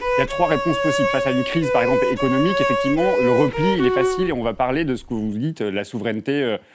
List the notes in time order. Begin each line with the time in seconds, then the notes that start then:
0.00 B4
0.27 C#5
1.61 B4
2.16 C#5
2.96 B4
3.52 A#4
3.78 F#4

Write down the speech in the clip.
il y a trois réponses possibles. Face à une crise, par exemple, économique, effectivement, le repli, il est facile et on va parler de ce que vous dites, la souveraineté,